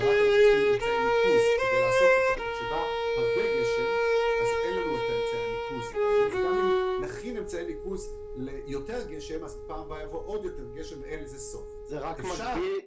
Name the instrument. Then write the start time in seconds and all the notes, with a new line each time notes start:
violin
0.00 G#4
0.79 A#4
1.58 C5
2.37 A#4
5.92 G#4
6.33 F#4
7.10 G#4